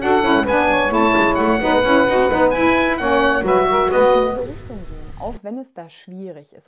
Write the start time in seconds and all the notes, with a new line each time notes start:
0.00 D4 F#4 A4 F#5
0.21 C#4 E4
0.42 B3 B4 G#5
0.48 D4
0.69 C#5
0.89 A3 E4 A5
1.16 G#3
1.34 A3 F#5
1.59 B3 D#4 B4
1.84 C#4 E4
2.07 D#4 F#4
2.30 B3 D#4
2.50 E4 G#5
2.97 A#3 C#4 C#5 F#5
3.42 F#3 F#4 B4 E5
3.69 A#4
3.90 B3 B4 D#5